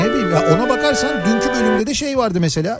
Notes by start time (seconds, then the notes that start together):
0.00 D4 F#4 A4 D5
0.30 G4 E5
0.61 A4 D5 F#5
0.94 C#4
1.20 B3 G4 G5
1.53 F#4